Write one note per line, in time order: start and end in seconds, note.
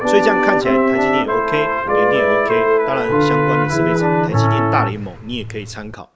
0.00 0.62 B3
0.00 0.63 D4
0.00 1.24 G4
0.00 0.61 D5
0.63 0.94 C4
0.63 1.23 C4
0.63 1.25 E5
0.96 1.26 D4
1.23 1.85 A3
1.23 1.86 E4
1.23 1.85 A4
1.23 1.88 C5
1.85 2.47 G#3
1.85 2.15 F4
1.85 2.48 B4
1.85 2.48 D5
2.15 3.06 E4
2.47 3.08 A3
2.47 3.70 A4
2.47 2.78 C5
2.78 4.31 B4
3.09 3.70 D3
3.09 3.68 F4
3.68 4.32 E3
3.68 3.99 E4
3.68 4.30 G#4
3.99 4.30 D4
4.30 4.93 A2
4.30 4.92 C#4
4.30 4.91 E4
4.30 4.94 A4